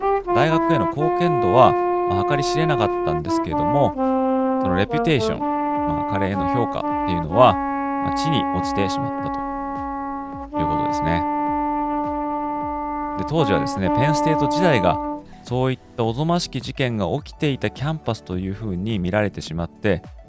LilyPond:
\new Staff \with { instrumentName = "saxophone" } { \time 4/4 \tempo 4 = 126 g'8 f'8 e'4 f'2~ | f'2~ f'8. e'8 d'8.~ | d'16 c'2 ais8 a8 d'8.~ | d'4~ d'16 cis'4 d'4 cis'8.~ |
cis'1~ | cis'2 d'2~ | d'1 | cis'4 d'2. | }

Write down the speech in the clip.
大学への貢献度は、まあ、計り知れなかったんですけれども、そのレピュテーション、まあ、彼への評価っていうのは、まあ、地に落ちてしまったということですね。で当時はですね、ペンステート時代がそういったおぞましき事件が起きていたキャンパスというふうに見られてしまって、